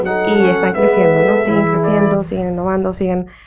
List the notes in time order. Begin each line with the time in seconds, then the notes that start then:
0.00 F#3 D#4 A4 F#5
0.39 C#4
0.73 G#3 B3 B4 E5
1.13 A4
1.46 E3 E4 G#4
1.83 D5